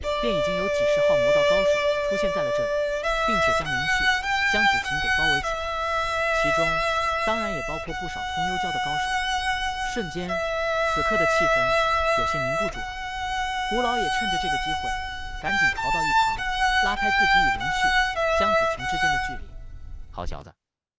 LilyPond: \new Staff \with { instrumentName = "violin" } { \time 4/4 \tempo 4 = 99 d''1~ | d''4 e''4 fis''4 g''4 | fis''4 e''2.~ | e''4 fis''2.~ |
fis''4 e''2.~ | e''4 fis''2.~ | fis''4. g''8 a''4 fis''4 | g''4 fis''4 e''4 fis''4 | }